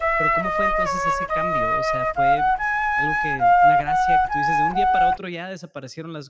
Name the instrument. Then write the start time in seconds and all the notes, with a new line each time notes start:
flute
0.00 E5
0.42 D#5
0.85 C#5
1.28 D#5
2.15 F5
2.36 F#5
2.58 G#5
3.39 F5
3.85 F#5
4.29 G#5
4.72 F#5